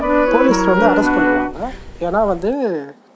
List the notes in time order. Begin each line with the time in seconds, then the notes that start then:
0.00 B3 D4 B4 D5
0.26 E4 C#5
0.47 F#3 A#4
0.77 D4 B4
0.99 B2 F#4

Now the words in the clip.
போலீஸ் வந்து அரெஸ்ட் பண்ணுறாங்க ஏன்னா வந்து